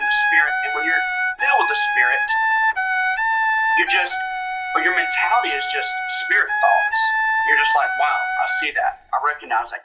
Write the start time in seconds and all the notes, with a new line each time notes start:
0.00 G#5
0.46 F#5
1.38 G#5
2.28 A5
2.75 F#5
3.17 A5
3.86 G5
4.09 F#5
6.47 G#5
6.91 A5
7.79 F#5